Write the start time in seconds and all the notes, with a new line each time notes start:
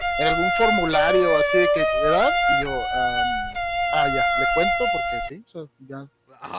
0.00 F5
0.92 D5
1.76 D#5
2.19 F5
2.66 F#5
3.54 F5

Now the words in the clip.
en algún formulario así de que edad, y yo, am, ah, ya, le cuento porque sí, o sea, ya